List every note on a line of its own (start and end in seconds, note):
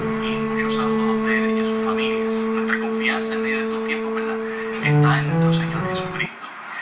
0.00 4.83 A3
4.83 5.28 D3
5.28 5.77 E3
5.78 6.26 F#3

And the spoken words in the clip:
y muchos saludos a ustedes y a sus familias. Nuestra confianza en medio de estos tiempos, ¿verdad? Está en nuestro Señor Jesucristo.